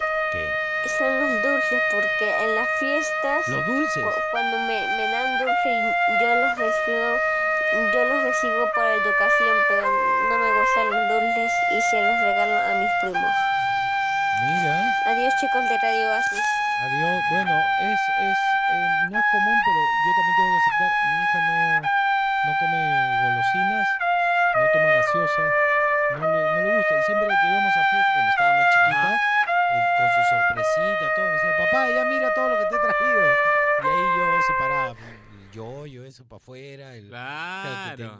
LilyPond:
\new Staff \with { instrumentName = "trumpet" } { \time 4/4 \tempo 4 = 55 dis''1 | g''4 f''4 dis''2 | d''4 c''4 f''2 | g''2. gis''4 |
g''4. gis''8 ais''4 gis''4 | g''2 f''8 dis''8 d''4 | dis''4 g''4 f''8 gis''8 f''4 | dis''2 d''4 c''4 | }